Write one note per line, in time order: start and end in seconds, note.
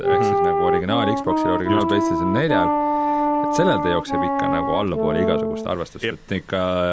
0.00 0.81 G4
0.83 1.24 C#4
1.24 1.61 D#4
1.61 2.42 E4
2.44 4.03 D4
4.03 4.84 C#4
4.88 5.69 A3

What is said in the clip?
mm, -hmm. ehk mhm. siis nagu originaal Xboxil, originaal. PlayStation neljal, et sellel ta jookseb ikka nagu allapoole igasugust arvestust, et ikka,